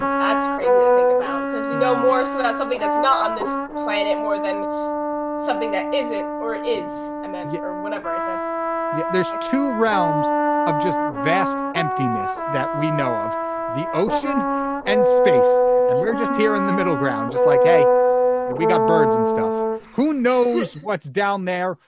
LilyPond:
\new Staff \with { instrumentName = "trombone" } { \time 4/4 \tempo 4 = 97 cis'4 b4 cis'2~ | cis'8 d'8 e'8 cis'8 d'2~ | d'1~ | d'4 e'2. |
d'2 cis'4 fis'4 | e'2~ e'8. d'16 cis'4 | b2 cis'2 | b2 a2 | }